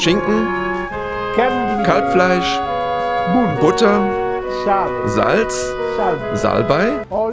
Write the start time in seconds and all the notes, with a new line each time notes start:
0.00 F3 F4 C#5 G#5
0.45 F#3
0.89 G#3 G#4 C5
1.34 F#5
1.75 C#4 C#5 F5
2.24 F#5
2.65 B3 F5
3.52 A#3 F#4 F#5
4.41 B3 B4 D#5
5.76 A#3
6.18 G#3 G#4 E5